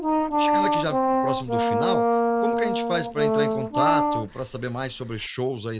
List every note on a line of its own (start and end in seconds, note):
0.00 0.28 D#4
0.28 0.84 D4
0.86 1.43 C4
1.44 3.12 A#3
3.12 3.69 A3
3.70 4.26 D4